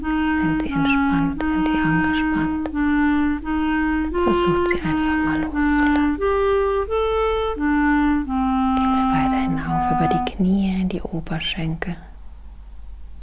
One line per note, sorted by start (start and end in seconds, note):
0.00 0.67 D#4
0.67 1.35 C#4
1.35 2.71 D#4
2.71 3.39 D4
3.42 4.10 D#4
4.10 4.79 F4
4.79 5.48 D#4
5.51 6.18 D4
6.18 6.87 G4
6.87 7.56 A4
7.56 8.25 D4
8.25 9.63 C4
9.64 10.30 B3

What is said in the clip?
Sind sie entspannt? Sind sie angespannt? Versucht sie einfach mal loszulassen. Gehen wir weiter hinauf über die Knie in die Oberschenkel.